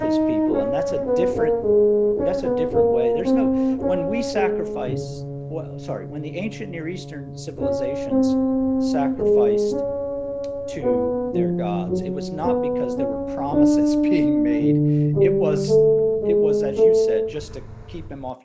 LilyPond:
\new Staff \with { instrumentName = "tuba" } { \time 4/4 \tempo 4 = 111 dis'4 cis'4 b8 ais8 gis4 | cis'8 b8 ais4 c'4 cis'4 | gis4 cis2.~ | cis2 cis'4 c'4~ |
c'4 gis4 cis'2 | b4 f4 fis4 b4 | cis'4 d'2 d4 | g4 a4 gis4 a4 | }